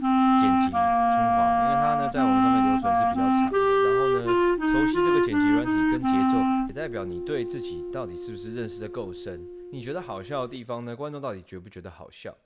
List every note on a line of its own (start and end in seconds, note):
0.00 0.71 C4
0.71 2.12 A#3
2.14 2.81 C4
2.81 3.14 A#3
3.14 3.49 C4
3.50 4.21 G4
4.24 4.58 F4
4.58 4.93 D#4
4.93 5.28 F4
5.29 5.62 D4
5.62 5.97 D#4
6.01 6.68 C4
6.68 10.56 F4